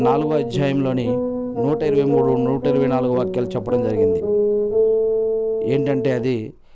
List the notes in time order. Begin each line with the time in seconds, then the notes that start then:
0.00 A#3
0.52 F#3
1.04 B3
1.55 A#3
1.82 G#3
2.08 A#3
2.62 B3
3.13 F#3
3.68 B3
3.94 A3
4.21 G#3
4.71 A3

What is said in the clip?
నాలుగో అధ్యాయంలోని నూట ఇరవై మూడు నూట ఇరవై నాలుగు వాక్యాలు చెప్పడం జరిగింది. ఏంటంటే అది